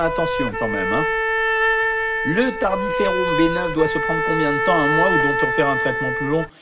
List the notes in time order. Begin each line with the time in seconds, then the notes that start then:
0.00 B4
0.52 A4
2.69 B4
3.77 A4